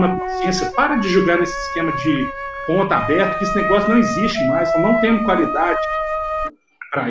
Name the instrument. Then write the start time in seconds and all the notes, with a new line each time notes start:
flute
0.00 F#4
0.72 C#5
2.88 D#5
4.34 E5
5.05 D#5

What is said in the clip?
na consciência, para de jogar nesse esquema de ponta aberta, que esse negócio não existe mais, nós não temos qualidade para